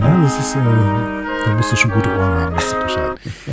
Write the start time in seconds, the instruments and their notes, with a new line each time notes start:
0.00 bassoon G#3, clarinet C4, oboe D#4, flute G#4
0.62 bassoon G3, clarinet D#4, flute A#4
1.23 bassoon G#3, oboe A#4, flute C5
1.57 oboe G#4
1.87 bassoon A#3, clarinet C#4, oboe G4, flute C#5
2.18 oboe F4
2.49 bassoon C4, oboe D#4, clarinet G#4, flute D#5
2.83 clarinet F#4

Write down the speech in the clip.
Ne? Ja. Das ist, äh, da musst du schon gute Ohren haben, das zu unterscheiden.